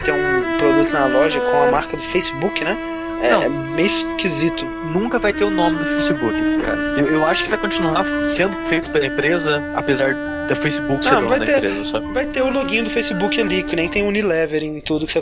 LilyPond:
\new Staff \with { instrumentName = "cello" } { \time 4/4 \tempo 4 = 136 fis'4 e'4 d'4 b4 | e'1~ | e'1 | dis'4 d'4 dis'4 d'4 |
f'4 e'4 d'4 e'4 | d'1~ | d'1 | cis'4 d'2. | }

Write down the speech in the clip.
ter um produto na loja com a marca do Facebook, né? É, Não. é meio esquisito. Nunca vai ter o nome do Facebook, cara. Eu, eu acho que vai continuar sendo feito pela empresa, apesar da Facebook ser Não, dona vai ter- empresa, sabe? Vai ter o login do Facebook ali, que nem tem Unilever em tudo que você